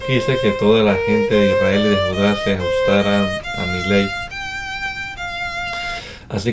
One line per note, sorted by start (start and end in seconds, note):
0.00 0.84 C5
0.87 1.30 A#4
1.30 1.72 C5
1.72 2.12 D5
2.12 2.55 D#5
2.59 2.99 C5
2.99 3.41 D#5
3.43 4.29 F5
4.30 5.15 G5
5.16 6.00 F5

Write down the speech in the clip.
quise que toda la gente de Israel y de Judá se ajustaran a mi ley, así